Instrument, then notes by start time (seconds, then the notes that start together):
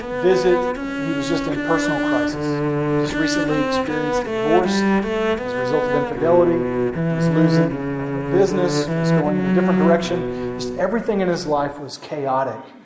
cello
0.00 B3
0.75 C#4
1.55 D4
2.32 D3
3.12 D4
3.48 C4
3.87 B3
4.25 A3
4.64 G3
5.03 A3
5.37 B3
6.16 B2
6.95 E3
7.70 C#3
8.48 D3
8.87 E3
9.24 F#3
10.01 B2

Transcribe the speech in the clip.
visit, he was just in personal crisis. Just recently experienced a divorce as a result of infidelity, was losing a business, was going in a different direction. Just everything in his life was chaotic.